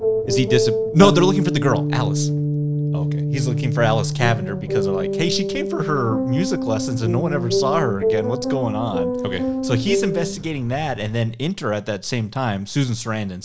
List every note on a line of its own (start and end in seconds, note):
0.00 0.23 A3
0.27 0.46 G3
0.46 0.93 A3
0.93 4.20 D3
4.20 4.66 F#3
4.67 6.08 G3
6.08 7.02 C4
7.04 7.48 F3
7.48 7.95 G3
7.99 8.21 A3
8.21 8.43 B3
8.43 8.90 C4
8.92 9.37 B3
9.37 9.84 C4
9.86 10.33 G3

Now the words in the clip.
Is he dis? no, they're looking for the girl, Alice. Oh, okay. He's looking for Alice Cavender because they're like, hey, she came for her music lessons and no one ever saw her again. What's going on? Okay. So he's investigating that, and then enter at that same time Susan Sarandon.